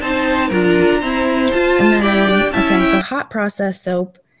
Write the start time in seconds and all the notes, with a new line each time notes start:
0.00 C4 D#4 C5 A5
0.47 D4 F4 A#4 A#5
1.00 C4 E4 C5
1.51 F4 A5
2.00 E4 G4 D5 G5
2.30 D4
2.50 C#4 E4 E5 A5
2.78 G5